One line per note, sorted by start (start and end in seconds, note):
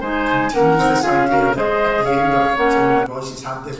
0.00 0.52 G#3
0.00 0.52 D#4
0.00 0.51 C5
0.00 0.53 G#5
0.52 0.77 A#3
0.52 0.76 C#4
0.52 1.01 A#4
0.52 1.02 F#5
0.76 1.03 C4
0.76 1.02 D#4
1.01 1.56 C#4
1.01 1.27 F4
1.01 1.27 G#4
1.01 1.53 F5
1.27 1.53 F#4
1.27 1.56 A#4
1.54 2.03 G#3
1.54 2.55 G#4
1.54 2.04 C5
1.54 2.05 D#5
2.03 2.53 C#4
2.03 3.06 C#5
2.03 2.55 F5
2.55 3.06 A#3
2.55 3.06 C#4
2.55 3.06 F#5